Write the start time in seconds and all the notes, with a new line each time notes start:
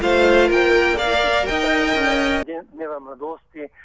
0.00 A3 F4 C5 F5
0.47 A#3 A#4 G5
0.97 A#4 D5 F5
1.46 D#4 D#5 G5
1.95 C#4